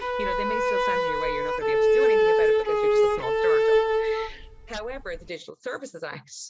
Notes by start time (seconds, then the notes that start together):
0.00 B4
1.60 A4
2.65 G#4
3.21 A4